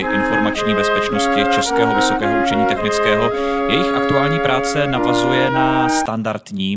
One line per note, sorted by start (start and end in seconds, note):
0.00 0.55 C4
0.00 0.55 D#4
0.00 0.55 G#4
0.00 0.53 G#5
0.53 1.08 G#3
0.53 1.65 G#4
0.53 1.12 C5
0.53 1.08 D#5
1.08 1.63 C#4
1.08 1.37 C#5
1.08 1.65 F5
1.37 1.64 C5
1.64 1.92 A#3
1.64 1.91 C#4
1.64 2.19 A#4
1.64 2.20 F#5
1.91 2.19 C4
1.91 2.18 D#4
2.18 2.74 C#4
2.18 2.46 F4
2.18 2.47 G#4
2.18 2.76 F5
2.49 2.77 F#4
2.49 2.74 A#4
2.74 3.30 G#3
2.74 4.92 G#4
2.74 3.29 C5
2.74 3.31 D#5
3.31 4.95 C#4
3.31 4.94 C#5
3.31 5.51 F5
4.92 5.50 D4
4.92 5.47 F4
4.92 6.04 A#4
5.51 6.06 D#4
5.51 6.06 G5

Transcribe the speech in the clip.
informační bezpečnosti Českého vysokého učení technického, jejich aktuální práce navazuje na standardní